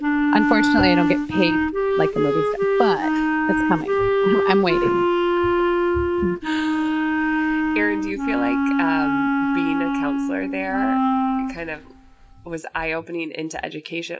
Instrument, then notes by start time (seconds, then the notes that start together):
clarinet
0.00 D4
1.27 D#4
1.71 G4
2.12 G#4
2.56 G4
2.97 D#4
3.84 G4
4.66 F4
6.42 D#4
8.14 C#4
10.68 C4